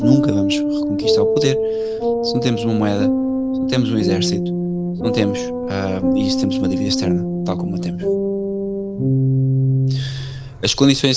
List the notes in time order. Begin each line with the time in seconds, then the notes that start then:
0.00 D4
1.02 A3
2.00 A#3
2.98 C4
3.99 F3
5.00 B3
6.01 C4
7.01 F3
8.00 G3
8.98 C3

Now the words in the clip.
nunca vamos reconquistar o poder se não temos uma moeda, se não temos um exército, se não temos uh, e se temos uma dívida externa, tal como a temos. As condições